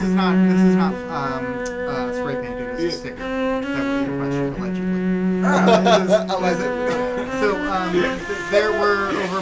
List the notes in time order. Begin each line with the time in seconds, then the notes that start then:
0.00 F#3
0.90 B3
3.19 C4
3.63 C#4
4.07 C#3
4.56 F#3
6.37 B3
7.26 C4
7.52 D4
7.76 E4
7.95 C4
8.20 F4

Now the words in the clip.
is not. This is not um, uh, spray painted. It's Yeah. a sticker that was in question, allegedly. Ah, It is- it is- Allegedly. so um, th- there were over